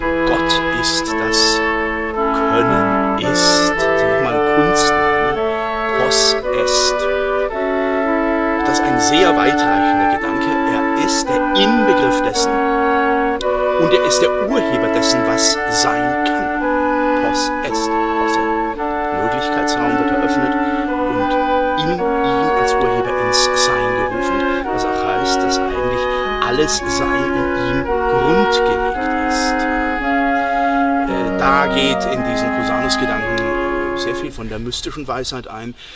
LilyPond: <<
  \new Staff \with { instrumentName = "flute" } { \time 4/4 \tempo 4 = 56 b'4 cis''4 a'4 d''8 e''8 | fis''4 e''4 d''4 e''4 | fis''4 g''8 a''4 g''4 fis''8~ | fis''8 d''4 e''4 fis''4 gis''8~ |
gis''8 a''4 fis''2~ fis''16 g''16~ | g''8 fis''4 gis''4. fis''4 | gis''2 fis''2 | f''4 dis''2 cis''4 | }
  \new Staff \with { instrumentName = "oboe" } { \time 4/4 gis'4 a'4 e'4 a'4 | d''4 cis''4 b'4 a'4~ | a'2~ a'8 b'4 cis''8~ | cis''8 b'4 a'2 b'8~ |
b'8 cis''4 a'2 b'8~ | b'8 cis''4 d''4 c''8 ais'4 | dis''4 cis''8 b'8 ais'4 gis'4~ | gis'4 ais'4 gis'2 | }
  \new Staff \with { instrumentName = "clarinet" } { \time 4/4 e'2 cis'4 d'8 g'8 | a'4. g'8 fis'8 g'8 fis'8 e'8~ | e'8 d'4 e'4 d'4 cis'8~ | cis'8 fis'4 e'4 d'4.~ |
d'8 e'4 d'2~ d'8~ | d'8 cis'8 fis'4. f'8 fis'4~ | fis'4 f'4 fis'4 dis'4 | cis'4. c'16 ais16 c'4 f'4 | }
  \new Staff \with { instrumentName = "bassoon" } { \time 4/4 e4 a4. g8 f8 e8 | d4 a4 b4 cis'4 | d'4. cis'4 b4 ais8~ | ais8 b4 cis'4 d'4 b8~ |
b8 a4 d'4 cis'4 b8~ | b8 ais4 b4 cis'8 dis'8 cis'8 | b8 gis8 cis'4 ais4 c'4 | cis'4 fis4 gis4 cis4 | }
>>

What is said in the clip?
Gott ist das Können ist. Also nochmal ein Kunstname, Pos est. Auch das ist ein sehr weitreichender Gedanke. Er ist der Inbegriff dessen und er ist der Urheber dessen, was sein kann. Pos est. Posse. Möglichkeitsraum wird eröffnet und in ihm als Urheber ins Sein gerufen, was auch heißt, dass eigentlich alles Sein in ihm grundgelegt ist. Äh, da geht in diesen Cusanus-Gedanken äh, sehr viel von der mystischen Weisheit ein.